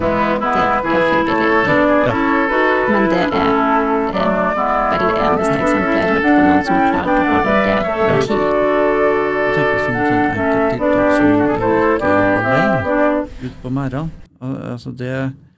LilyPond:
<<
  \new Staff \with { instrumentName = "flute" } { \time 4/4 \tempo 4 = 145 e'4 b'2 cis''4 | d''4 cis''4 b'2 | a'2 d''2 | cis''8 d''8 e''2 fis''4 |
g''8. a''16 g''8 fis''8 e''2 | d''1 | fis''4 e''4 d''4 a'4 | c''4 d''4 e''4 d''4 | }
  \new Staff \with { instrumentName = "oboe" } { \time 4/4 b4 e'4 gis'4 a'4~ | a'8 gis'8 a'2~ a'8 gis'8 | e'2 d'4 e'4~ | e'4 a'2.~ |
a'4 d''2 cis''4 | a'1~ | a'2~ a'8 g'4 fis'16 gis'16 | a'4 g'2. | }
  \new Staff \with { instrumentName = "clarinet" } { \time 4/4 gis4 b4 e'2 | d'4 e'4 fis'4 e'8. d'16 | cis'2 a4 b4 | a8 b8 cis'8 d'8 e'8 cis'8 d'4 |
e'4 d'4 b'4 a'8 g'8 | fis'1 | d'4 cis'4 d'2 | e'4 d'4 c'4 d'4 | }
  \new Staff \with { instrumentName = "bassoon" } { \time 4/4 e4 gis4 e4 a4 | b4 cis'4 dis'4 e'4 | a2 fis4 gis4 | a4. b8 cis'8 a8 d'4 |
cis'4 b8 a8 g4 a4 | d1~ | d4 a4 b4 d'4 | a4 b4 c'4 b4 | }
>>